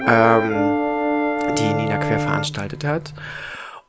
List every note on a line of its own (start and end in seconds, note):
0.00 0.52 C#4
0.00 0.51 E4
0.00 2.52 A4
0.00 0.50 G5
0.50 2.51 D4
0.50 1.51 D4
0.50 2.50 F5
1.51 2.51 D3